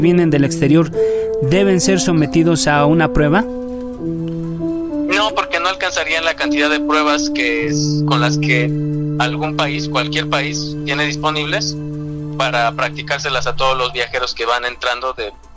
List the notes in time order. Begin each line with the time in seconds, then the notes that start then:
0.00 F#3
0.28 E3
0.93 A3
1.53 B3
1.81 C4
2.76 B3
3.99 E3
4.59 E4
4.89 D4
5.18 C#4
6.41 D4
7.61 D3